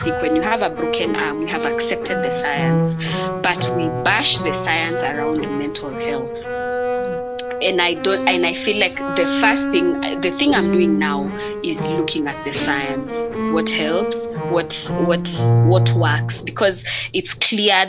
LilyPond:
\new Staff \with { instrumentName = "double bass" } { \time 4/4 \tempo 4 = 117 b4. ais8 gis4 ais4 | b4 e4 fis4 b,4~ | b,8 fis4 b8 ais8 gis4 ais8~ | ais8 b2. c'8~ |
c'4. cis'2~ cis'8~ | cis'8 g4. gis4 dis4 | dis'8 d'8 c'8 ais8 a4 ais4 | dis4 f4 ais,2 | }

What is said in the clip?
sick when you have a broken arm we have accepted the science but we bash the science around mental health Mm. And i don't and i feel like the first thing the thing i'm doing now is looking at the science what helps what what what works because it's clear